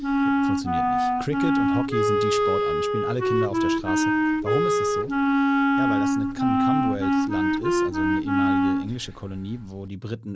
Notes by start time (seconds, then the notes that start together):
0.00 C#4
0.62 B3
1.28 C#4
1.88 G#4
3.17 F#4
3.49 E4
3.81 D#4
4.42 G#4
5.07 C#4
6.35 C4
6.96 C#4
7.27 D#4
7.61 F4
7.90 D#4
8.22 C#4